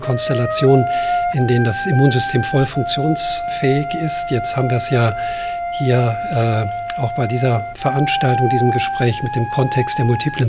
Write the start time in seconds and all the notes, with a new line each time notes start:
0.00 D#5
0.67 F5
1.35 G5
2.70 F5
7.77 G5
9.08 G#5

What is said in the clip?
Konstellationen, in denen das Immunsystem voll funktionsfähig ist. Jetzt haben wir es ja hier äh, auch bei dieser Veranstaltung, diesem Gespräch mit dem Kontext der multiplen